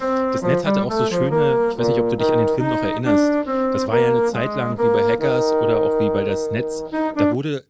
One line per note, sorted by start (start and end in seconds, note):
0.00 0.41 C4
0.41 0.63 F3
0.64 0.85 G3
0.88 1.10 A3
1.10 1.30 F3
1.30 1.73 A#3
1.77 2.17 A#2
2.17 2.58 D#3
2.58 3.01 D#4
3.04 3.45 D4
3.45 3.88 C4
3.90 4.32 A#3
4.32 4.75 G#3
4.77 5.18 A#3
5.18 6.90 D#3
6.91 7.13 D#4
7.15 7.35 D4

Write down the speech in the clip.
das Netz hatte auch so schöne, ich weiß nicht, ob du dich an den Film noch erinnerst. Das war ja eine Zeit lang wie bei Hackers oder auch wie bei das Netz. Da wurde